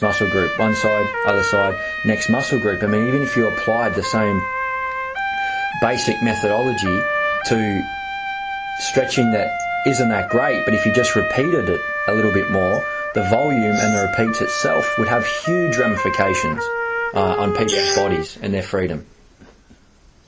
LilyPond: \new Staff \with { instrumentName = "trumpet" } { \time 4/4 \tempo 4 = 105 d''4 c''4 ais'4 dis''4~ | dis''4 d''2 c''4~ | c''4 g''4 gis''2 | d''4 g''2. |
f''2 dis''2 | d''2. f''4~ | f''4 d''2 dis''4 | c''4 ais'4 gis'4 g'4 | }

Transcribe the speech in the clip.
muscle group, one side, other side, next muscle group. I mean, even if you applied the same basic methodology to stretching that isn't that great, but if you just repeated it a little bit more, the volume and the repeats itself would have huge ramifications uh, on people's Yeah. bodies and their freedom.